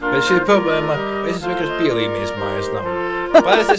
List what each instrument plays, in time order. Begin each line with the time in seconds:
0.00 bassoon A#2, clarinet D4, oboe F4, flute A#4
0.23 clarinet D#4, flute C5
0.45 bassoon A#3, clarinet F4, oboe A#4, flute D5
0.70 bassoon A3
0.92 bassoon G3, clarinet G4, flute D#5
1.39 bassoon A3, clarinet F4, oboe C5, flute F5
1.67 flute D#5
1.88 bassoon A#3, oboe A#4, flute D5
2.36 bassoon D#3, clarinet G4, flute C5
2.81 bassoon F3, clarinet F4, oboe A4
3.29 bassoon A#3, oboe A#4, flute D5